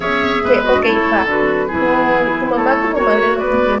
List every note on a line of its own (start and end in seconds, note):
0.00 0.41 C#4
0.00 0.63 G#4
0.00 0.42 C#5
0.00 0.63 E5
0.43 0.84 G#3
0.43 0.81 B4
0.63 0.84 F#4
0.63 0.82 D#5
0.81 1.25 A3
0.81 1.27 E4
0.81 1.65 A4
0.81 1.24 C#5
1.25 1.67 D3
1.25 1.69 F#4
1.25 2.56 B4
1.67 2.55 E3
1.67 2.95 E4
1.67 2.52 G#4
2.55 2.93 A3
2.55 2.95 A4
2.55 3.38 C#5
2.93 3.36 A#3
2.93 3.78 F#4
2.93 3.37 C#5
3.38 3.78 B3
3.38 3.78 B4
3.38 3.78 D5